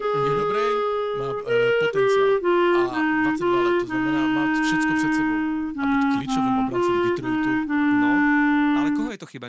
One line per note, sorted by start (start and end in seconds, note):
0.00 1.44 G#4
1.45 1.93 A#4
1.93 2.40 G4
2.40 2.88 F4
2.89 3.37 D#4
3.38 3.86 F4
3.86 5.74 D#4
5.74 6.22 C#4
6.23 6.70 C4
6.70 7.18 F4
7.19 7.66 D#4
7.66 9.10 D4